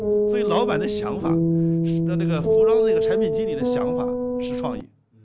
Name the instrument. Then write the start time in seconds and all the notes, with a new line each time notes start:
tuba
0.00 G#3
1.21 E3
2.43 A3
3.59 B3